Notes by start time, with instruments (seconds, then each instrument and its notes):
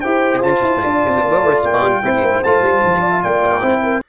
0.00 tuba E4, trombone G4, horn C5, trumpet G5
0.40 tuba F4, trombone F4, trumpet A5
0.61 tuba E4
0.83 tuba D4, horn D5
1.04 tuba C4
1.22 tuba A#3
1.42 tuba A3
1.63 tuba A#3, trumpet G5
1.80 tuba G3
2.03 tuba C4, trombone E4, horn C5
2.21 tuba A#3
2.43 tuba A3, trombone F4, trumpet A5
2.61 tuba G3
2.84 tuba F3
3.00 horn D5
3.10 horn E5
3.22 tuba A#3, horn D5, trumpet G5
3.60 tuba C4, trombone E4, horn C5
3.82 horn A#4